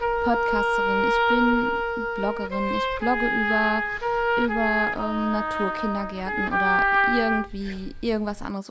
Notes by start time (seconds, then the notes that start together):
0.00 A#4
2.50 C5
3.00 G#4
4.01 A#4
4.48 G#4
4.96 D#4
6.25 G#4
6.50 G4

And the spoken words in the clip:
Podcasterin, ich bin Bloggerin, ich blogge über, über ähm, Naturkindergärten oder irgendwie irgendwas anderes.